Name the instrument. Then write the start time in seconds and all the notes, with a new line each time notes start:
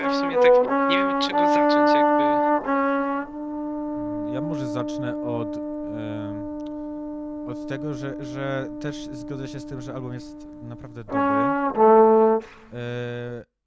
trombone
0.00 C#4
0.32 B3
0.68 C#4
1.31 D4
2.64 C#4
3.26 D4
11.09 C#4
11.75 A3